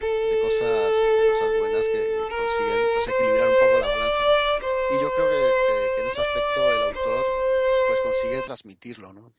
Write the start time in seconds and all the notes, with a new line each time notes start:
0.01 A4
2.29 A#4
3.07 C5
3.83 D5
4.61 C5
6.15 D5
6.94 C5